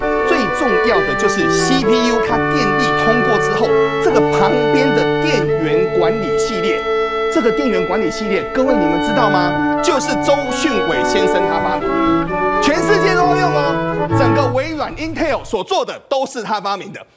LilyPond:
<<
  \new Staff \with { instrumentName = "oboe" } { \time 4/4 \tempo 4 = 132 d''1 | cis''4 d''2. | e''4 fis''2. | e''1~ |
e''2. fis''4~ | fis''4. e''8 fis''2~ | fis''2 e''4 d''4 | cis''4 b'2 a'4 | }
  \new Staff \with { instrumentName = "viola" } { \time 4/4 a'4 b'4. a'8 g'4 | a'1~ | a'1~ | a'1~ |
a'1~ | a'2. cis''4 | fis'4 b'4 e'4 fis'8 gis'8 | a'2~ a'8 gis'8 e'4 | }
  \new Staff \with { instrumentName = "trombone" } { \time 4/4 fis'2 g'4. fis'8 | e'4 fis'2. | cis'4 d'2. | cis'1~ |
cis'2. d'4~ | d'2. cis'4 | d'2 cis'4 d'4 | e'4 fis'4 e'8. d'16 cis'4 | }
  \new Staff \with { instrumentName = "tuba" } { \time 4/4 d'8 c'8 b8 a8 g4 e4 | a4 d2 fis4 | a4 d2. | a1~ |
a2. d'4 | d4 d'4. cis'8 b8 ais8 | b8 a8 g8 fis8 g8 e8 fis4 | e4 d4 e4 a,4 | }
>>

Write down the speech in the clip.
最重要的就是 CPU，它电力通过之后，这个旁边的电源管理系列，这个电源管理系列，各位你们知道吗？就是周迅伟先生他发明的，全世界都要用哦。整个微软 Intel 所做的都是他发明的。